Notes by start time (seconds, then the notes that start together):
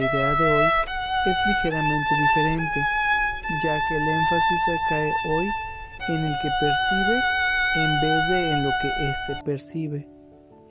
0.00 E5
0.86 F#5
1.70 A5
2.57 G#5
3.42 A5
5.99 F#5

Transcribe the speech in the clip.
idea de hoy es ligeramente diferente ya que el énfasis recae hoy en el que percibe en vez de en lo que éste percibe.